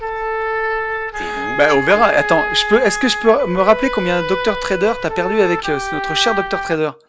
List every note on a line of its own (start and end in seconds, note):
0.00 1.12 A4
1.12 3.38 G#4
3.38 5.07 B4
5.08 5.62 A4
5.62 6.76 G4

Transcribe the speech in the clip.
Bah, on verra. Attends, je peux, est-ce que je peux me rappeler combien Dr Trader t'as perdu avec euh, notre cher Dr Trader?